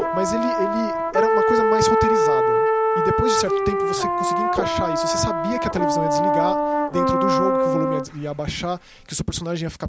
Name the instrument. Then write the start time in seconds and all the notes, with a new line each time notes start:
trombone
0.00 E4
1.14 A4
3.46 G4
4.00 F4
4.59 E4
5.77 D4
6.91 C4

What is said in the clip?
mas ele, ele era uma coisa mais roteirizada. E depois de certo tempo você conseguia encaixar isso. Você sabia que a televisão ia desligar dentro do jogo, que o volume ia, ia abaixar, que o seu personagem ia ficar